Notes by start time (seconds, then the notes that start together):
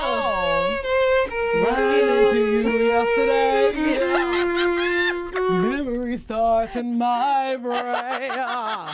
0.00 C#5
0.83 C5
1.29 A#4
1.76 G#4
2.63 A#4
3.51 G#4
3.74 D#4
3.99 F4
5.32 F#4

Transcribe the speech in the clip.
song. Ran into you yesterday. Memory starts in my brain.